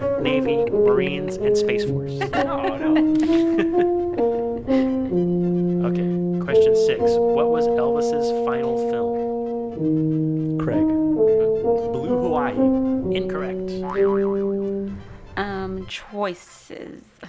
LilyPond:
\new Staff \with { instrumentName = "tuba" } { \time 4/4 \tempo 4 = 129 cis'8 c'8 ais8 gis8 fis4 gis4 | cis4 cis'4 dis'4 e'4 | f'4 ais4 c'4 f4~ | f2 a4 ais4~ |
ais1~ | ais4 dis2 dis'4 | a4 ais4 b4 c'4 | fis2 g2 | }